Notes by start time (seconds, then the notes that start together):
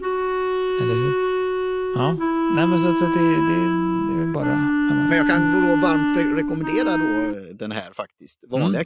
0.00 F#4
2.17 E4
4.39 D4
6.59 D#4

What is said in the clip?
Eller hur? Ja, Nej men så att det, det, det är bara. Men jag kan då varmt rekommendera då den här faktiskt, vanliga mm.